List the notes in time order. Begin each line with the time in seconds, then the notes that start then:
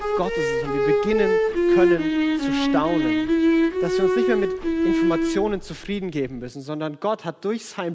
0.00 G#4
0.24 A#4
0.65 G#4
1.09 A4
1.54 F4
1.97 D#4
2.38 C#4
2.85 D#4
3.27 E4
3.71 F#4
4.63 E4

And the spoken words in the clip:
Gottes ist und wir beginnen können zu staunen. Dass wir uns nicht mehr mit Informationen zufrieden geben müssen, sondern Gott hat durch sein